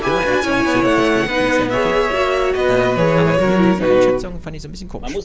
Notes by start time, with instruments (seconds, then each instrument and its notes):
0.00 cello E4, viola G4, violin B4 G#5
0.24 cello D4, viola F#4
0.42 cello C#4, viola E4, violin C#5
0.65 cello B3
0.84 cello A3, violin F#5
1.26 cello B3, viola D#4, violin B4
1.69 viola G#4, violin C#5 E5
2.12 cello A#3, viola F#4
2.54 cello B3, violin B4 D#5
2.96 cello E3, viola G#4, violin C#5
3.37 cello F#3, viola F#4, violin A#4
3.58 viola E4
3.77 cello B2, viola D#4, violin F#4 B4